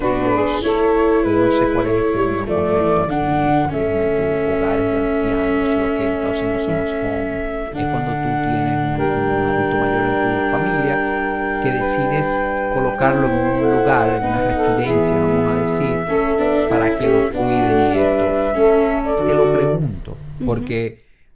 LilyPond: <<
  \new Staff \with { instrumentName = "flute" } { \time 4/4 \tempo 4 = 97 b'4 cis''4 b'4 cis''4 | d''4 fis''4 e''2~ | e''1~ | e''8 fis''2 g''4.~ |
g''1~ | g''2 fis''2 | e''1 | fis''4 e''4.~ e''16 d''4~ d''16 | }
  \new Staff \with { instrumentName = "saxophone" } { \time 4/4 fis'8 gis'8 a'4 b'4 a'4~ | a'1~ | a'1~ | a'2~ a'8 ais'4.~ |
ais'2. b'4~ | b'4 c''2 b'8 a'8 | gis'2 a'4. g'8 | fis'4 b'4 a'2 | }
  \new Staff \with { instrumentName = "viola" } { \time 4/4 d'4 e'2. | a4 d'4 cis'2~ | cis'1~ | cis'8 d'2.~ d'8~ |
d'1~ | d'4 e'2 dis'4 | b2 cis'8 d'8 e'8 cis'8 | d'2 cis'4 fis'4 | }
  \new Staff \with { instrumentName = "tuba" } { \time 4/4 b4 a4 gis4 a8 g8 | f8 e8 d4 a2~ | a1~ | a8 d2 g4.~ |
g1~ | g4 c'8 b8 a4 b4 | e2 a8 b8 cis'8 a8 | b8 a8 g4 a4 d4 | }
>>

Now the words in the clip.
de los no sé cuál es el término correcto aquí, corrígeme tú, hogares de ancianos, lo que en Estados Unidos son los home, es cuando tú tienes un, adulto mayor en tu familia que decides colocarlo en un lugar, en una residencia, vamos a decir, para que lo cuiden y esto. Te lo pregunto, porque